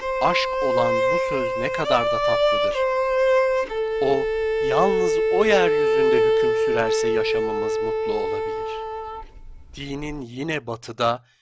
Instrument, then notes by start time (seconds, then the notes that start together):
violin
0.00 C5
1.84 D5
2.74 C5
3.69 A4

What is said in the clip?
aşk olan bu söz ne kadar da tatlıdır. O, yalnız o yeryüzünde hüküm sürerse yaşamımız mutlu olabilir. Dinin yine batıda,